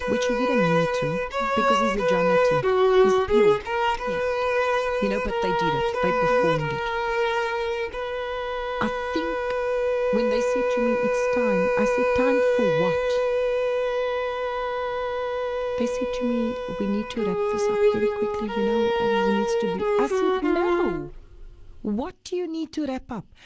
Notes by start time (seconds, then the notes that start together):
0.00 B4
1.31 C#5
1.98 B4
2.62 F#4
3.28 G#4
3.65 A#4
3.98 B4
5.27 A#4
5.93 B4
6.58 A#4
7.93 B4
17.17 G#4
18.47 A#4
19.78 G#4
20.10 F#4
20.42 F4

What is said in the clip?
which he didn't need to because he's a Janati. He's pure, Yeah. you know, but they did it. They performed it. I think when they said to me, it's time, I said, time for what? They said to me, we need to wrap this up very quickly, you know, um, he needs to be. I said, no. What do you need to wrap up?